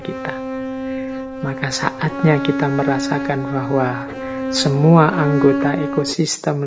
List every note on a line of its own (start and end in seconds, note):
0.00 2.03 C4
2.06 4.09 C#4
4.11 5.07 C4
5.07 6.09 C#4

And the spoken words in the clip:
kita. Maka saatnya kita merasakan bahwa semua anggota ekosistem